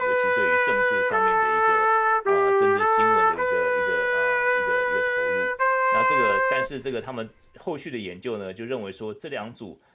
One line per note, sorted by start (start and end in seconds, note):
0.00 1.11 B4
1.12 2.23 A4
2.25 2.79 G4
2.79 3.34 A4
3.37 5.59 B4
5.59 6.70 C5